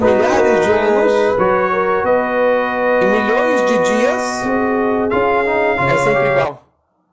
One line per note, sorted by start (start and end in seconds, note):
0.00 0.33 B3
0.00 1.37 D#4
0.00 0.70 F#4
0.00 1.38 B4
0.34 0.66 A#3
0.66 1.35 G#3
0.66 1.02 G#4
1.02 1.70 B4
1.37 2.03 F#3
1.37 5.10 F#4
1.37 2.05 C#5
1.72 2.03 A#4
2.03 4.41 B3
2.03 4.42 B4
2.03 5.10 D#5
4.42 5.11 C4
4.42 5.79 G#4
5.10 5.79 C#4
5.10 5.44 F4
5.10 6.45 F5
5.45 5.77 D#4
5.77 6.45 C#3
5.77 6.11 F4
5.77 6.45 C#5
6.14 6.45 G4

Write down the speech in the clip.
milhares de anos e milhões de dias, é sempre igual.